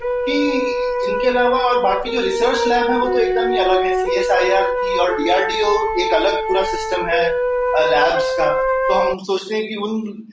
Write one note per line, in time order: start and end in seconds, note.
0.00 2.03 B4
2.05 3.03 A#4
3.03 4.05 F#4
4.05 5.07 B4
5.07 7.10 A4
7.10 8.11 B4
8.14 9.14 C5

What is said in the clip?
कि इनके अलावा और बाकी जो रिसर्च लैब है, वो तो एकदम ही अलग है। सी एस आई आर की और डीआरडीओ एक अलग पूरा सिस्टम है लैब्स का। तो हम सोचते हैं कि उन